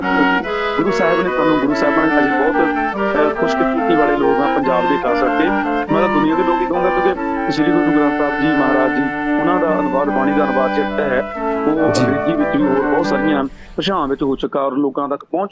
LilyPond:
<<
  \new Staff \with { instrumentName = "flute" } { \time 4/4 \tempo 4 = 143 fis''4 e''2 dis''4 | e''4 fis''4 g''4 d''4 | e''4 f''4 g''4 a''4 | f''4 g''8 f''8 ais''4 a''4 |
g''4 a''8 g''8 fis''2~ | fis''2. a''4 | g''2 e''2 | d''2 c''4 b'4 | }
  \new Staff \with { instrumentName = "oboe" } { \time 4/4 ais'4 b'4 cis''4 b'4 | a'2 g'8 a'8 ais'8 a'8 | g'4 a'4 ais'4 c''4 | d''8 c''8 ais'8 c''8 d''4 c''4 |
d''4 a'2.~ | a'1 | b'2. a'8 e'8 | fis'4. g'8 a'8 fis'8 g'4 | }
  \new Staff \with { instrumentName = "clarinet" } { \time 4/4 cis'4 gis'4 fis'2 | e'4 d'2 g'4 | c'4. f'4 e'8 f'4 | d'2 g'8 f'8 e'4 |
f'4 e'4 d'2~ | d'1~ | d'2. cis'4 | a2 d'2 | }
  \new Staff \with { instrumentName = "bassoon" } { \time 4/4 fis4 gis4 ais4 b4 | cis'4 d'8 c'8 ais8 a8 g8 a8 | ais8 c'8 a8 d'8 ais8 c'8 f4 | ais8 a8 g8 a8 g4 c'4 |
b4 cis'4 d'2 | d2 d'4 fis4 | g2. a4 | d4. e8 fis8 d8 g4 | }
>>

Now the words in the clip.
ਗੁਰੂ ਸਾਹਿਬ ਨੇ ਸਾਨੂੰ ਗੁਰੂ ਸਾਹਿਬਾਂ ਨੇ ਅਸੀਂ ਬਹੁਤ ਖੁਸ਼ਕਿਸਮਤੀ ਵਾਲੇ ਲੋਕ ਆ ਪੰਜਾਬ ਦੇ ਖਾਸ ਕਰਕੇ ਮੈਂ ਤਾਂ ਦੁਨੀਆ ਦੇ ਲੋਕ ਹੀ ਕਹੂੰਗਾ ਕਿਉਂਕਿ ਸ੍ਰੀ ਗੁਰੂ ਗ੍ਰੰਥ ਸਾਹਿਬ ਜੀ ਮਹਾਰਾਜ ਜੀ ਉਹਨਾਂ ਦਾ ਅਨੁਵਾਦ ਬਾਣੀ ਦਾ ਅਨੁਵਾਦ ਜਿਹੜਾ ਹੈ ਉਹ। ਅੰਗਰੇਜ਼ੀ ਵਿੱਚ ਵੀ ਹੋਰ ਬਹੁਤ ਸਾਰੀਆਂ ਭਾਸ਼ਾਵਾਂ ਵਿੱਚ ਹੋ ਚੁੱਕਾ ਔਰ ਲੋਕਾਂ ਤੱਕ ਪਹੁੰਚ